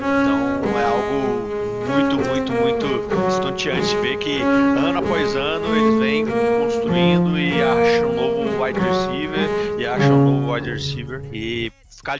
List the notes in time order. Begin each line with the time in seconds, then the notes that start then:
0.00 C#4
0.64 G#3
1.87 C#4
2.21 C4
2.49 A#3
2.80 G#3
3.14 F#3
3.78 G#3
4.38 C#4
5.04 G#3
5.65 A3
6.28 A#3
6.88 F3
7.51 A#3
8.45 G#3
8.78 F#3
9.39 G#3
9.98 C#3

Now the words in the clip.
Então é algo muito, muito, muito estonteante ver que ano após ano eles vêm construindo e acham um novo wide receiver e acham um novo wide receiver e ficar